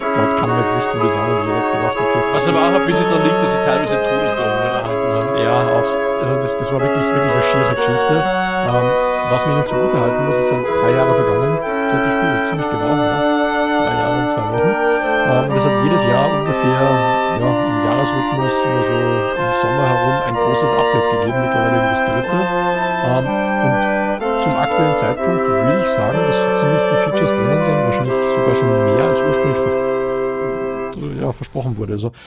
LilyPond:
<<
  \new Staff \with { instrumentName = "violin" } { \time 4/4 \tempo 4 = 62 cis''2. dis''4~ | dis''4 cis''2 e''4 | fis''4 dis''4 b'2 | g''4 fis''2 g''4 |
ais''4 a''4 ais''2 | a''4 ais''4 g''4 a''4 | g''4 f''4 e''4 d''4~ | d''4 c''2. | }
  \new Staff \with { instrumentName = "clarinet" } { \time 4/4 gis'2 cis''2 | c''4 gis'2 cis''4~ | cis''4 b'4 fis'4 gis'4 | a'2. ais'8 c''8 |
d''4 dis''4 d''4 c''4~ | c''4 d''4 c''2~ | c''8 b'8 a'4 g'8 c''4. | b'4 g'2. | }
  \new Staff \with { instrumentName = "trombone" } { \time 4/4 e'8 fis'8 gis'8 fis'8 gis'4 a'4 | gis'8 fis'8 e'2 gis'4 | fis'2 dis'4 e'4~ | e'4 d'2. |
g'2 f'4 g'4 | f'2 e'4 f'8 e'8 | d'4 c'8 d'8 e'4 a'4 | g'8 f'8 e'2. | }
  \new Staff \with { instrumentName = "bassoon" } { \time 4/4 cis'8 dis'8 e'8 dis'8 e'8 cis'8 fis4 | gis4 cis2 cis'8 b8 | ais8 fis8 b4 b,4 e4 | cis'4 d'2 ais8 a8 |
g4 c'4 d'4 dis'4 | f'4 ais4 c'4 f4 | g4 a8 b8 c'4 fis4 | g4 c2. | }
>>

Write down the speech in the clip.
Da hat keiner mehr gewusst, wo die sind und jeder hat gedacht, okay. Was aber auch ein bisschen daran liegt, dass sie teilweise Todesdrohungen erhalten haben. Ja, auch, also das, das war wirklich, wirklich eine schiere Geschichte. Ähm, was man ihnen zugute halten muss, es sind jetzt drei Jahre vergangen seit dem Spiel, also ziemlich genau, ja, drei Jahre und zwei Wochen. Ähm, und es hat jedes Jahr ungefähr, ja, im Jahresrhythmus, immer so im Sommer herum ein großes Update gegeben, mittlerweile eben das dritte. Ähm, und zum aktuellen Zeitpunkt würde ich sagen, dass so ziemlich die Features drinnen sind, wahrscheinlich sogar schon mehr als ursprünglich ver ja, versprochen wurde. Also